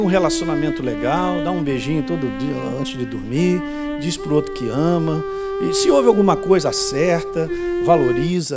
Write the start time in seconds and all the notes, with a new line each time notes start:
0.02 E4
0.83 D4
1.66 C4
3.36 D4
4.17 G4
7.47 F4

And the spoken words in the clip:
um relacionamento legal, dá um beijinho todo dia antes de dormir, diz para o outro que ama. E se houve alguma coisa, acerta, valoriza,